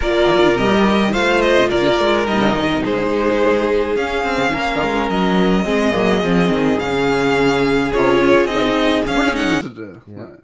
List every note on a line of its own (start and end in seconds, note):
0.00 0.58 A#3
0.00 0.58 F4
0.00 1.11 A#4
0.00 0.57 D5
0.57 1.14 G3
0.57 1.13 G4
0.57 1.13 D#5
1.12 1.70 A3
1.12 2.26 F4
1.12 1.68 C5
1.12 1.41 F5
1.41 1.69 D#5
1.69 1.99 A#3
1.69 2.83 A#4
1.69 2.26 D5
1.99 2.27 G#3
2.26 2.53 G3
2.26 3.96 D#4
2.26 2.83 D#5
2.53 2.81 D#3
2.83 3.96 G#3
2.83 4.53 G#4
2.83 3.96 C5
3.96 4.23 C#4
3.96 5.64 C#4
3.96 5.09 F5
4.23 4.52 C4
4.53 4.81 A#3
4.53 5.65 A#4
4.82 5.09 G#3
5.09 5.65 F#3
5.09 6.79 D#5
5.64 5.93 G#3
5.64 5.92 C4
5.64 9.61 G#4
5.92 6.24 F#3
5.92 6.20 A#3
6.24 6.49 F3
6.24 6.79 C4
6.49 6.77 D#3
6.79 7.92 C#3
6.79 7.92 C#4
6.79 7.92 F5
7.92 8.45 C#4
7.92 8.49 F4
7.92 8.46 C#5
8.45 9.02 C4
8.45 9.06 D#4
8.45 9.02 D#5
9.06 9.61 C#4
9.06 9.33 C#4
9.06 9.35 F5
9.33 9.61 D#4
9.33 9.61 F#5